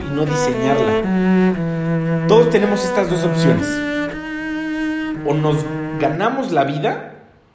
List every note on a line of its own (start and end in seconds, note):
0.02 0.27 C#4
0.27 0.52 B3
0.52 1.03 A3
1.03 1.54 F#3
1.55 2.56 E3
2.56 3.07 B3
3.08 3.59 E3
3.59 4.10 D4
4.12 5.14 D#4
5.15 6.15 D#3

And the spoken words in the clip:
y no diseñarla. Todos tenemos estas dos opciones. O nos ganamos la vida